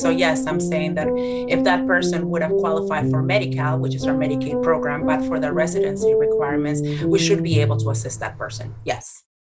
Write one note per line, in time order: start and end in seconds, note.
0.00 0.49 C4
0.49 0.99 F3
1.02 1.50 B3
1.50 1.99 C4
1.99 2.47 F3
2.47 2.97 G3
3.00 4.00 C3
4.02 4.49 C4
4.49 4.99 B3
5.00 5.50 C4
5.50 5.73 F3
5.73 5.98 G3
6.00 6.48 A3
6.48 6.98 D3
7.01 7.50 E3
7.50 8.00 A2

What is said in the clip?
So yes, I'm saying that if that person would have qualified for Medi-Cal, which is our Medicaid program, but for the residency requirements, we should be able to assist that person. Yes.